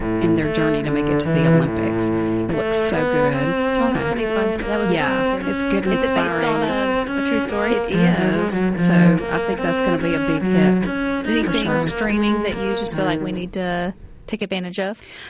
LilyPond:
\new Staff \with { instrumentName = "cello" } { \time 4/4 \tempo 4 = 144 a,4 a4 d4 e4 | a,2 a4 b4 | c'4. ais8 a4 ais4 | c'4 cis'4 c'4 ais4 |
c'4 cis'4 ais4 f8 fis8 | gis8 fis8 f4 ais4 c'4 | cis'4 fis4 cis'4 dis'8 cis'8 | b8 ais8 gis4 ais4 dis4 | }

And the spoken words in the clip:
and their journey to make it to the Olympics. It looks so good. Oh, that's So- gonna be fun too. That would be Yeah, fun too. it's good and Is it based on a, a true story? It is. So I think that's going to be a big hit. Anything sure. streaming that you just feel like we need to take advantage of?